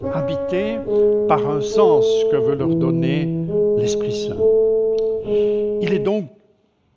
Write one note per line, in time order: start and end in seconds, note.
0.02 0.85 C#4
0.85 1.71 G#3
1.71 2.58 A3
2.60 3.47 E3
3.47 4.34 G#3
4.36 5.23 A3
5.24 6.08 G#3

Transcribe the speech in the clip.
habitées par un sens que veut leur donner l'Esprit Saint. Il est donc,